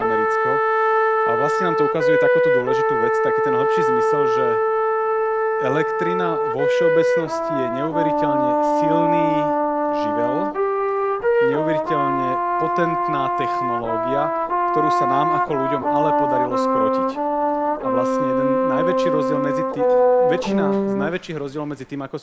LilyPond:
\new Staff \with { instrumentName = "trombone" } { \time 4/4 \tempo 4 = 91 a'2. b'4 | a'1~ | a'2 b'4 e'4 | d'1 |
g'4 ais'8 dis'8 f'2~ | f'4 e'4 f'4. e'8 | d'4 c'4 d'4 c'4~ | c'2 b4 g4 | }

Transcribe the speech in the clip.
amerického, ale vlastne nám to ukazuje takúto dôležitú vec, taký ten hlbší zmysel, že elektrina vo všeobecnosti je neuveriteľne silný živel, neuveriteľne potentná technológia, ktorú sa nám ako ľuďom ale podarilo skrotiť. A vlastne jeden najväčší rozdiel medzi tý, väčšina z najväčších rozdielov medzi tým, ako